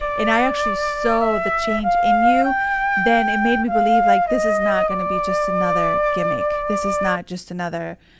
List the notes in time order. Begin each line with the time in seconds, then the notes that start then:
0.00 D5
1.20 E5
1.82 F5
2.43 G5
3.67 F5
4.27 D#5
4.88 D5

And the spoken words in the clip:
and I actually saw the change in you. Then it made me believe like this is not going to be just another gimmick. This is not just another.